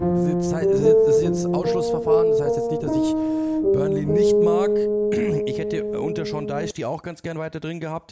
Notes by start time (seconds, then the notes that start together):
0.00 F3
0.60 G3
0.82 A3
1.23 F3
1.63 A#3
2.04 A3
2.43 A#3
2.87 D#4
3.62 G3
4.07 G#3